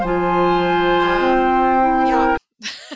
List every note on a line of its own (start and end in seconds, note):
0.00 1.18 F3
0.00 1.80 F4
0.00 2.06 C5
0.00 1.21 G#5
1.18 2.36 C4
1.18 2.37 G5
1.80 2.37 E4
2.10 2.37 A#4